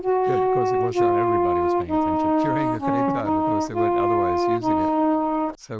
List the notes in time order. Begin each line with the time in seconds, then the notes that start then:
0.00 F#4
0.91 F4
1.85 D#4
2.77 C#4
3.22 D#4
3.70 F4
4.59 D#4